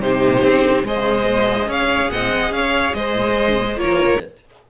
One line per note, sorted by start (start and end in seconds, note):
0.00 0.42 C3
0.00 0.85 D#4
0.00 0.86 G4
0.00 0.85 C5
0.42 0.83 C4
0.83 1.67 G#3
0.83 3.77 G#4
0.83 1.68 C5
0.83 1.71 D#5
1.67 2.08 C#4
1.67 2.10 C#5
1.67 2.10 F5
2.10 2.50 C4
2.10 2.54 D#5
2.10 2.52 F#5
2.50 2.92 C#4
2.50 2.95 C#5
2.50 2.94 F5
2.94 3.76 G#3
2.94 3.79 C5
2.94 3.78 D#5
3.76 4.18 A#3
3.76 4.19 F4
3.76 4.20 A#4
3.76 4.20 C#5